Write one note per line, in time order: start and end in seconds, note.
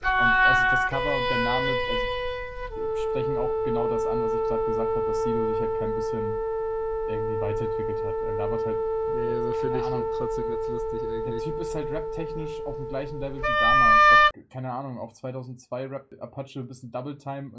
0.03 0.91 F#4
0.91 2.70 B4
2.70 13.42 A4
13.42 14.31 D5